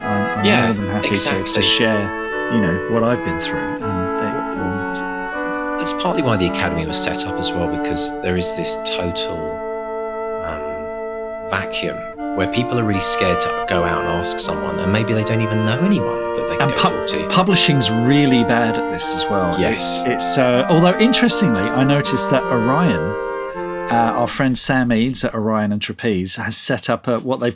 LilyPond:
<<
  \new Staff \with { instrumentName = "flute" } { \time 4/4 \tempo 4 = 79 e''4 b'4 cis''4 b'4~ | b'4 a'2 d''4 | e''4 fis''2 e''4~ | e''1 |
f''2. dis''4~ | dis''4 d''4. dis''8 f''4~ | f''4 g''4 f''4 dis''4 | d''2 c''2 | }
  \new Staff \with { instrumentName = "oboe" } { \time 4/4 gis'8 a'8 b'4 a'2 | gis'4 e'4 fis'2 | a'1~ | a'1~ |
a'4 d''4 c''4 ais'4 | c''4 ais'2 c''4 | ais'2~ ais'8 a'8 g'4 | f'4 ais'2 a'4 | }
  \new Staff \with { instrumentName = "clarinet" } { \time 4/4 b4 e'2 fis'4 | e'8 d'8 cis'2 d'4 | cis'4 d'2 cis'4~ | cis'1 |
d'8 f'8 ais'4 f'4 g'4 | f'2 g'4 f'8 dis'8 | d'4 dis'8 d'8 c'4 ais8 c'8 | d'4 g'2 f'8 dis'8 | }
  \new Staff \with { instrumentName = "bassoon" } { \time 4/4 e8 fis8 gis4 a4 d4 | e4 a4 fis4 b4 | a8 g8 fis8 e8 d4 a4~ | a1 |
d'4 ais4 a4 g4 | a4 ais4 a8 g8 a4 | ais4 dis4 f4 g8 a8 | ais8 a8 g8 f8 dis4 f4 | }
>>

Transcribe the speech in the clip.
I'm, I'm yeah, more than happy exactly. to, to share you know what I've been through and, and it's partly why the academy was set up as well because there is this total um, vacuum where people are really scared to go out and ask someone, and maybe they don't even know anyone that they can and go pu- talk to. Publishing's really bad at this as well. Yes, it's, it's uh, although interestingly, I noticed that Orion uh, our friend Sam Eades at Orion and Trapeze has set up a, what they've